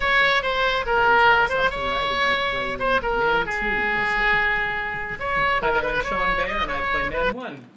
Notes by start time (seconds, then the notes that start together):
0.00 C#5
0.42 C5
0.86 A#4
1.49 C5
1.70 C#5
2.79 C5
3.02 A#4
3.45 G#4
5.19 C#5
5.62 A#4
5.82 B4
6.03 C#5
6.47 D#5
6.67 C#5
7.13 B4